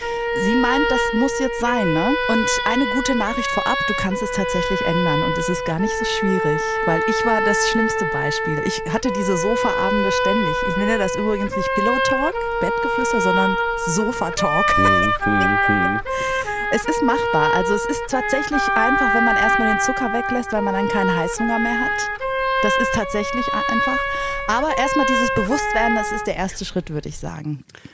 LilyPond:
\new Staff \with { instrumentName = "oboe" } { \time 4/4 \tempo 4 = 73 ais'2 b'2 | cis''4 b'2 a'4~ | a'2. b'4~ | b'2 c''4 ais'4~ |
ais'4. d''4 g'4 c''8 | gis'8 ais'4. gis'8 g'4.~ | g'4 ais'4 gis'4 c''4 | cis''2 c''4 gis'4 | }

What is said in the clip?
Sie meint, das muss jetzt sein, ne? Und eine gute Nachricht vorab, du kannst es tatsächlich ändern und es ist gar nicht so schwierig, weil ich war das schlimmste Beispiel. Ich hatte diese Sofaabende ständig. Ich nenne das übrigens nicht Pillow Talk, Bettgeflüster, sondern Sofa Talk. Hm, hm, hm. es ist machbar. Also es ist tatsächlich einfach, wenn man erstmal den Zucker weglässt, weil man dann keinen Heißhunger mehr hat. Das ist tatsächlich einfach. Aber erstmal dieses Bewusstwerden, das ist der erste Schritt, würde ich sagen.